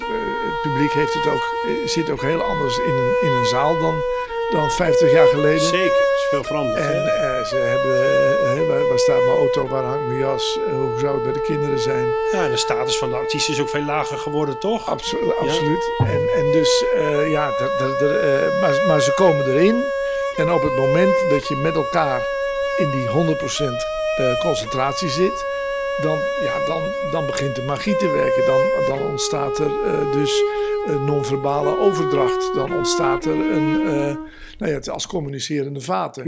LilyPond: \new Staff \with { instrumentName = "violin" } { \time 4/4 \tempo 4 = 56 ais'2 b'2 | ais'8 b'8 cis''4 dis''4 cis''4 | b'4 a'2.~ | a'2 ais'4 b'4 |
cis''2. c''4 | cis''2 dis''4 cis''4~ | cis''2 c''4 gis'4~ | gis'4. fis'4 f'8 dis'4 | }